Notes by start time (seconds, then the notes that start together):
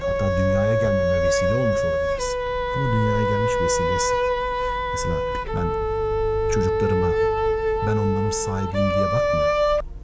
0.00 C#5
2.18 B4
5.46 A4
8.73 D5